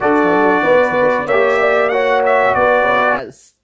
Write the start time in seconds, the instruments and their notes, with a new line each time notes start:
0.00 tuba D4, trombone F#4, horn A4, trumpet D5
0.62 tuba B3, horn B4
1.26 tuba A#3, trombone G4, horn C#5, trumpet E5
1.60 horn D5
1.89 trombone F#4, horn C#5, trumpet F#5
2.25 trumpet E5
2.54 tuba B3, horn B4, trumpet D5